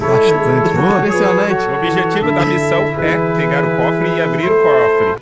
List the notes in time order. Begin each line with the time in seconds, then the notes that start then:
0.00 A3 E4 A4 C#5
0.35 G#3
0.75 F#3 F#4
1.08 F3 G#4 B4
1.47 F#3 F#4 A4
1.83 E3
2.21 D3 E4 E5
2.95 E3 G#4 B4
4.42 A3 A4 C5